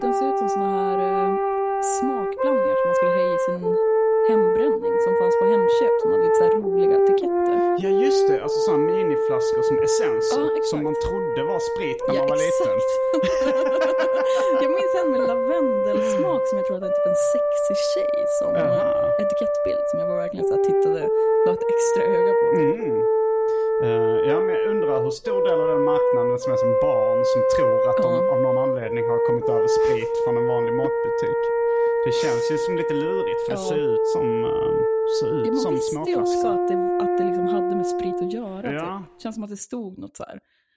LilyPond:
\new Staff \with { instrumentName = "horn" } { \time 4/4 \tempo 4 = 50 g'2 c''4 a'4 | ais'4 a'8 g'8 f'8 g'8 a'4~ | a'4 ais'4 c''2~ | c''2 d''2~ |
d''4 g'8 a'8 ais'4 a'4~ | a'4 b'4 c''2 | ais'8 a'8 ais'2. | a'2 f'2 | }